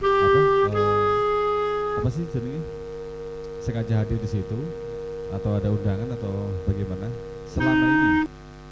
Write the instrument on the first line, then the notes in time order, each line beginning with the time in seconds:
clarinet
0.01 G4
0.71 G#4
2.07 A#4
7.57 D#4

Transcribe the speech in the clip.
apa eh, apa sih jenenge sengaja hadir di situ atau ada undangan atau bagaimana selama ini